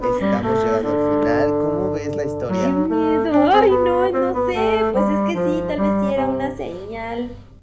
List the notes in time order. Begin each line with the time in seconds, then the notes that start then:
0.00 B3
0.20 G3
0.42 A3
0.81 D3
2.48 F#3
2.88 A3
3.30 D4
3.51 C4
3.68 B3
4.12 C4
4.33 B3
4.53 A3
4.93 G3
5.33 F3
5.77 G3
6.13 C3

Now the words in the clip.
estamos llegando al final. ¿Cómo ves la historia? ¡Qué miedo! Ay, no, no sé. Pues es que sí, tal vez sí era una señal